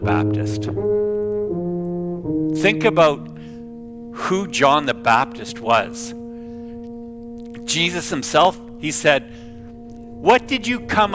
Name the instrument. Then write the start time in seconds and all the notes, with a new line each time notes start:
tuba
0.00 G#2
0.75 G#3
1.49 F3
2.24 D#3
2.98 A#3